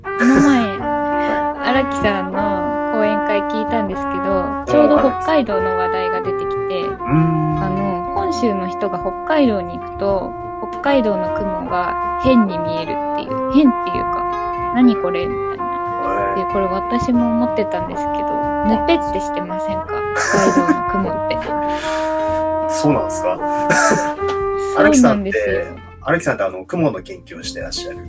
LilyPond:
\new Staff \with { instrumentName = "trombone" } { \time 4/4 \tempo 4 = 77 g'4 d'4 cis'4 d'4~ | d'4 cis'4 fis'4 a'4 | g'4 f'2.~ | f'2 dis'4 f'4 |
dis'8 d'8 c'8 f'4. g'4 | f'2 dis'4 d'4~ | d'4 dis'8 gis'8 f'4 dis'8 d'8 | dis'2 d'4 g'4 | }